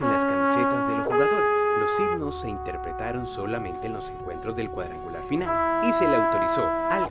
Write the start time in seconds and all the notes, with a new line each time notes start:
0.00 C#4
1.11 G#4
2.19 F#4
5.45 E4